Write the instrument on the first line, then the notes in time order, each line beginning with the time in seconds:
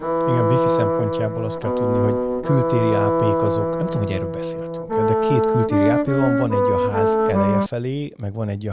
bassoon
0.00 E3
1.61 B2
2.42 E3
4.89 A3
5.68 D4
6.05 C#4
6.49 B3
6.92 A3
7.32 G3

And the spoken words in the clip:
igen, wifi szempontjából azt kell tudni, hogy kültéri AP-k azok, nem tudom, hogy erről beszéltünk de két kültéri AP van, van egy a ház eleje felé, meg van egy a